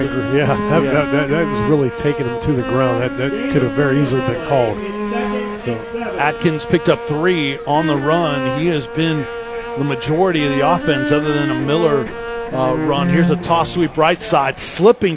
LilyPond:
\new Staff \with { instrumentName = "cello" } { \time 4/4 \tempo 4 = 139 cis'4 gis4 cis'4 gis4 | ais2 c'4 cis'4~ | cis'4. c'8 ais4 gis4~ | gis4 ais2.~ |
ais2 dis'8 d'8 c'4 | ais1 | c'4 d'4 dis'4 a4 | ais4 dis4 f4 ais,4 | }